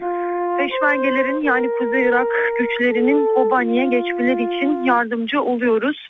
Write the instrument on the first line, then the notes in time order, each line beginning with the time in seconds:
horn
0.00 F4
0.69 C5
1.43 A#4
2.87 A4
3.57 F4